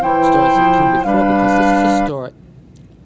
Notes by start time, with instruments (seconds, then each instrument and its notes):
0.00 bassoon E3, clarinet E4, oboe C5, flute G5
0.54 bassoon F3
1.03 bassoon G3, clarinet D4, oboe B4, flute F5